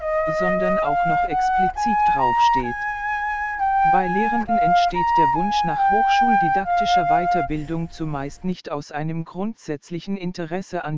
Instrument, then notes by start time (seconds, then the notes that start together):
flute
0.00 D#5
0.84 F5
1.28 F#5
1.75 G#5
2.18 A#5
2.62 G#5
3.59 G5
4.00 G#5
4.47 F5
4.93 A#5
5.34 G#5
5.77 G5
6.64 F5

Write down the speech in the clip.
sondern auch noch explizit draufsteht. Bei Lehrenden entsteht der Wunsch nach hochschuldidaktischer Weiterbildung zumeist nicht aus einem grundsätzlichen Interesse an